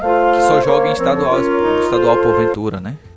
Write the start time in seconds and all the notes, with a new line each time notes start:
0.00 A3 F4 C5 F5
0.62 A#3 C#5
0.97 F3 C4 A#4
1.14 A4
1.27 C#4 F4 A#4
1.62 D#4
1.92 F4 A4 C5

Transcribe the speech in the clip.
que só jogam estadual, estadual porventura, né?